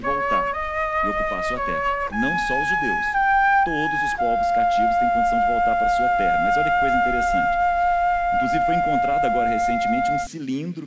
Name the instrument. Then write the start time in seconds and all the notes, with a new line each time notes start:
flute
0.03 C#5
0.53 D#5
1.56 C#5
2.11 G#5
3.13 G5
3.64 G#5
4.17 F5